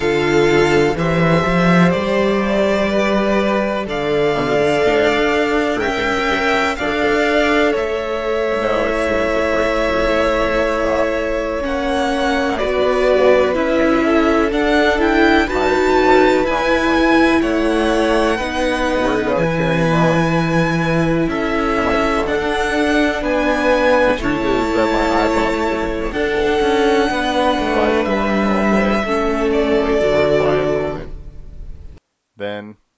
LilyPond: <<
  \new Staff \with { instrumentName = "violin" } { \time 4/4 \tempo 4 = 62 f''4 e''4 d''2 | f''2 g''4 f''4 | e''1 | fis''4 d''4 e''4 fis''8 g''8 |
a''4 gis''4 fis''2 | gis''2 e''4 fis''4 | gis''4 a''2 fis''4~ | fis''4 e''4. d''4. | }
  \new Staff \with { instrumentName = "violin" } { \time 4/4 a'4 c''2 b'4 | d''2 e''4 d''4 | cis''1~ | cis''4 b'4. a'4. |
b'2 cis''4 b'4~ | b'2 a'2 | b'4 cis''2 a'4 | b'2 a'2 | }
  \new Staff \with { instrumentName = "viola" } { \time 4/4 f'4 g'2. | a'2 ais'4 a'4~ | a'4 e'2. | cis'4 fis'4 e'4 d'8 e'8 |
fis'4 e'2 dis'4 | e'2. d'4~ | d'4 e'2 d'4~ | d'2 cis'4 fis'4 | }
  \new Staff \with { instrumentName = "cello" } { \time 4/4 d4 e8 f8 g2 | d4 d'4 cis'4 d'4 | a1 | ais4 b4 cis'4 d'4 |
dis'4 e'4 a4 b4 | e2 cis'4 d'4 | b4 a2 d'8 cis'8 | b8 a8 g4 a4 d4 | }
>>